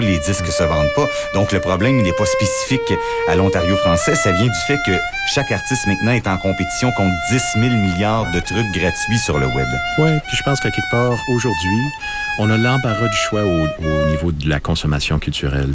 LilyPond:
\new Staff \with { instrumentName = "violin" } { \time 4/4 \tempo 4 = 135 d''1 | c''2 ais'2 | d''4 e''4 f''4. g''8 | gis''2 f''2~ |
f''2~ f''8 fis''8 gis''4~ | gis''4 f''2 fis''4~ | fis''4 a''2 gis''4 | fis''4 e''4 dis''4 cis''4 | }